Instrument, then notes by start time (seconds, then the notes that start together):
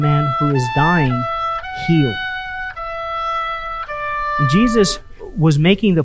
oboe
0.00 E5
0.54 A5
1.09 E5
1.62 F#5
2.75 E5
3.87 D5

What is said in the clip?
man who is dying healed. Jesus was making the